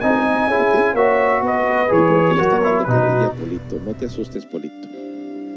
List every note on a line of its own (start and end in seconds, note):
0.00 0.47 C4
0.00 0.50 D#4
0.00 0.48 D#5
0.00 0.95 G#5
0.47 0.94 C#4
0.47 0.97 E4
0.47 0.93 G#4
0.93 1.41 A#3
0.93 1.88 F#4
0.93 1.41 C#5
0.93 1.42 E5
1.41 1.89 B3
1.41 2.37 B4
1.41 1.92 D#5
1.88 2.38 E3
1.88 2.35 G#4
1.88 2.83 C#5
2.37 2.87 F#3
2.37 2.62 F#4
2.37 2.85 A#4
2.63 2.87 E4
2.83 3.34 B2
2.83 3.35 D#4
2.83 3.35 F#4
2.83 3.30 B4